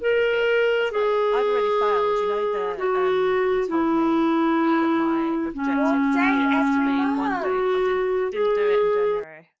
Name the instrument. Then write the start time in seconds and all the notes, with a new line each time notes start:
clarinet
0.00 A#4
0.91 G#4
2.77 F#4
3.68 E4
5.53 C#4
7.40 F#4
8.32 G#4